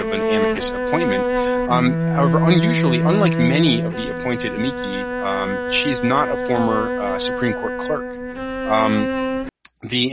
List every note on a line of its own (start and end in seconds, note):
0.00 0.56 A3
0.58 1.69 B3
1.69 3.91 E3
3.92 8.35 B3
8.35 9.46 C4